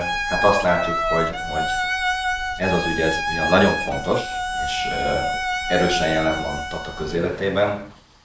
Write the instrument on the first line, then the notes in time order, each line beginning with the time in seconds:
violin
0.00 G#5
0.67 E5
1.32 F#5
2.61 G#5
3.90 F#5